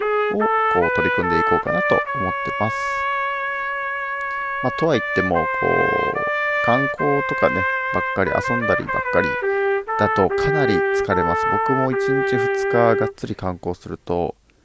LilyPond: \new Staff \with { instrumentName = "trumpet" } { \time 4/4 \tempo 4 = 146 gis'4 a'4 b'4 a'4 | d''4 cis''2.~ | cis''1 | d''4 c''2 d''4~ |
d''4 c''2. | b'8 c''8 d''8 c''8 b'4 g'4 | a'4 g'2 a'4~ | a'4 g'2. | }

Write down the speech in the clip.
をこう取り組んでいこうかなと思ってます。まあ、とは言ってもこう観光とかねばっかり遊んだりばっかりだとかなり疲れます。僕も1日2日がっつり観光すると、